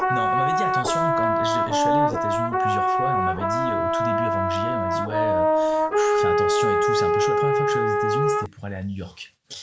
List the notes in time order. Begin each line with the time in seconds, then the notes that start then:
0.00 F#4
0.86 E4
1.69 D4
2.13 E4
2.52 F#4
3.40 E4
5.09 D#4
5.91 G#4